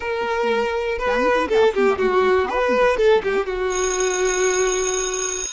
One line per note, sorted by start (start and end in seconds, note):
0.00 0.98 A#4
0.98 1.48 B4
1.49 1.73 A4
1.74 1.98 G4
1.98 2.48 F#4
2.49 2.97 B4
2.97 3.21 A4
3.23 3.46 G4
3.46 5.44 F#4